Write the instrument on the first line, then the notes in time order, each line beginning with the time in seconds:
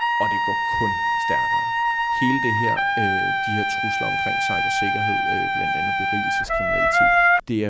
trumpet
0.00 A#5
2.76 G5
6.48 E5
6.92 F5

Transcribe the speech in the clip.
Og det går kun stærkere. Hele det her, øh, de her trusler omkring cybersikkerhed, øh, blandt andet berigelseskriminalitet, det er